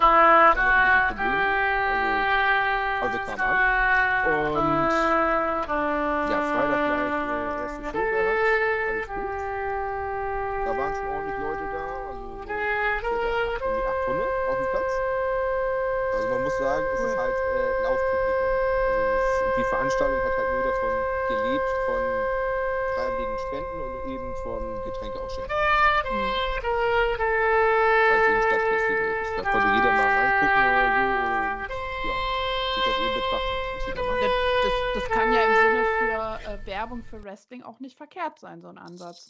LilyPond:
\new Staff \with { instrumentName = "oboe" } { \time 4/4 \tempo 4 = 53 e'8 fis'8 g'2 fis'4 | e'4 d'2 a'4 | g'2. gis'8 ais'8 | c''1~ |
c''1~ | c''2~ c''8 d''8 c''8 ais'8 | a'2 g'2 | c''2 b'4 a'4 | }